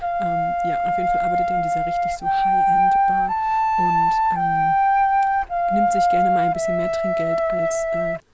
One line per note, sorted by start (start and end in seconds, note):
0.00 2.18 F5
2.19 3.27 G5
3.27 4.35 A5
4.35 5.44 G5
5.48 6.54 F5
6.54 8.17 E5